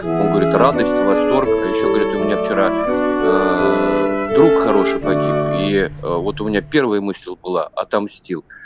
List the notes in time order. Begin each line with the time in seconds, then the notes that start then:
0.00 E3 B3 G#4 E5
0.38 C#4
0.69 B3 D4 F#4 D5
1.07 G#4
1.40 A3 E4 A4 C#5
1.81 G3
2.15 F#3 A3 D5
2.53 E4
2.86 B3 D4 F#4
3.20 A3
3.56 G3 B4 E5
4.27 A3 C#4 A4
4.66 G4
5.01 D3 A3 F#4 D5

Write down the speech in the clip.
Он говорит, радость, восторг, а еще, говорит, у меня вчера э, друг хороший погиб, и э, вот у меня первая мысль была, отомстил.